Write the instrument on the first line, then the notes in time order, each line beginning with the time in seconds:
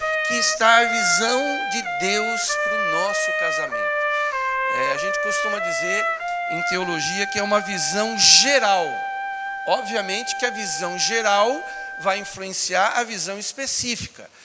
trumpet
0.00 D#5
0.62 F5
1.23 G5
1.84 F5
2.47 D5
3.06 D#5
3.70 D5
4.32 C5
4.95 D5
5.56 E5
6.19 F5
6.79 G5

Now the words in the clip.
que está a visão de Deus para o nosso casamento. É, a gente costuma dizer em teologia que é uma visão geral. Obviamente que a visão geral vai influenciar a visão específica.